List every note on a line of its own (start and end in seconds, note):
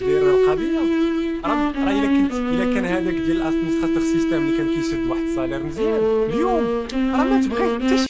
0.00 0.56 F#4
0.56 1.43 E4
1.44 1.73 D4
1.74 2.29 C#4
2.29 2.87 B3
2.89 5.76 E4
5.76 6.30 A3
6.30 6.88 A#3
6.92 7.49 C4
7.51 7.80 A#3
7.80 8.06 C4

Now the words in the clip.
دايره القضية راه راه إلا كنت إلا كان هذاك ديال l'administrateur système اللي كان كيشد واحد le salaire مزيان. اليوم راه ما تبغي حتى شي